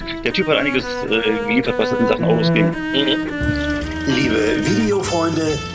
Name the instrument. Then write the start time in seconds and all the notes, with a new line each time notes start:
cello
0.00 E4
0.30 D#4
0.53 C#4
0.81 B3
1.08 A#3
1.66 B3
2.18 E3
2.73 D#4
3.29 D4
3.83 D#4